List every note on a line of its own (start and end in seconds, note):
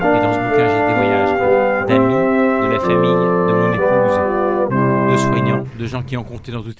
0.00 0.48 A#3
0.00 0.95 D4
0.00 1.38 D4
0.00 1.88 F5
0.48 0.94 A3
0.94 1.41 B3
0.94 2.82 G4
1.38 1.88 G3
1.38 1.85 B3
1.88 2.81 C4
1.88 3.76 C4
1.88 2.82 E5
2.82 3.76 F3
2.82 3.77 A4
2.82 4.70 D5
3.76 4.69 G3
3.76 4.70 B3
3.76 4.24 G4
4.24 4.71 F4
4.69 5.62 C3
4.69 5.65 G3
4.69 5.67 E4
4.69 5.63 C5